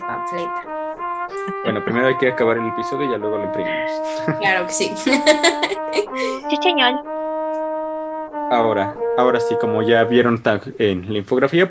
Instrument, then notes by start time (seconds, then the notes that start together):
trombone
0.00 F4
0.65 D#4
0.97 F4
1.29 G4
1.93 F4
2.25 D#4
2.56 F4
3.20 D#4
5.08 D4
5.73 D#4
6.09 C4
6.41 D4
7.04 D#4
8.31 D4
8.97 A#3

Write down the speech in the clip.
panfleta. Bueno, primero hay que acabar el episodio y ya luego lo imprimimos. Claro que sí. Sí, señor. Ahora, ahora sí, como ya vieron en la infografía,